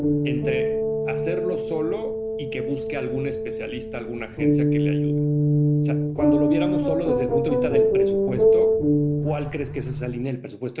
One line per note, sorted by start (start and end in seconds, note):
0.00 0.41 D3
0.41 4.38 A3
4.38 6.14 D3
6.19 6.82 D4
6.82 7.04 C#4
7.07 7.29 B3
7.29 7.49 A#3
7.49 7.71 B3
7.71 7.90 A3
7.90 8.34 G3
8.37 8.80 A3
8.80 9.24 D3